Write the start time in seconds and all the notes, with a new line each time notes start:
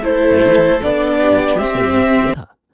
0.00 A3 E4 A4 C5
0.81 B3 D4 D5
1.20 G4
1.58 C4 E5